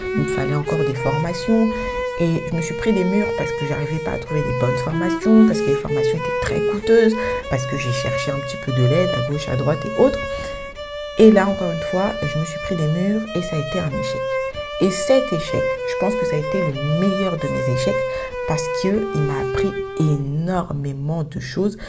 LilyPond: \new Staff \with { instrumentName = "violin" } { \time 4/4 \tempo 4 = 95 fis'4 gis'8 ais'8 b'2 | ais'2~ ais'8. b'4 e'16~ | e'16 fis'8 gis'8 a'8 b'8 gis'8 a'8 b'8 cis''16~ | cis''4.~ cis''16 d''4 cis''4~ cis''16~ |
cis''4 d''2.~ | d''4 dis''4 c''4 d''4~ | d''8 c''8 b'4 c''8 d''4 c''8~ | c''4 b'4 g'2 | }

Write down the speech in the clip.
il me fallait encore des formations. Et je me suis pris des murs parce que j'arrivais pas à trouver des bonnes formations, parce que les formations étaient très coûteuses, parce que j'ai cherché un petit peu de l'aide à gauche, à droite et autres. Et là, encore une fois, je me suis pris des murs et ça a été un échec. Et cet échec, je pense que ça a été le meilleur de mes échecs parce qu'il m'a appris énormément de choses.